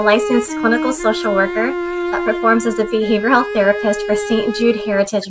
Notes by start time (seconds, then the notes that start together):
0.00 G#4
0.48 D#4
0.98 F4
3.00 G#4